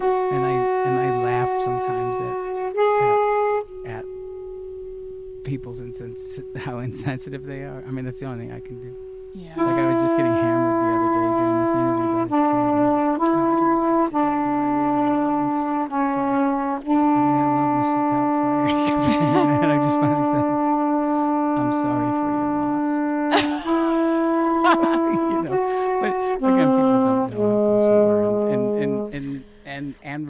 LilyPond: \new Staff \with { instrumentName = "saxophone" } { \time 4/4 \tempo 4 = 66 fis'2. gis'4 | fis'1~ | fis'2~ fis'8 e'4.~ | e'4. d'4 e'4 d'8~ |
d'4. cis'4 d'4.~ | d'1~ | d'2 e'2 | fis'4 c'4 gis2 | }